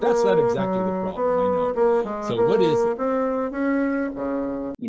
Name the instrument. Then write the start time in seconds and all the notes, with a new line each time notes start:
bassoon
0.00 A#3
0.56 F#3
1.14 B3
1.75 A#3
2.04 G#3
2.36 A#3
2.97 C4
3.51 C#4
4.14 C#3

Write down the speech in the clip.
that's not exactly the problem. I know. So, what is it? You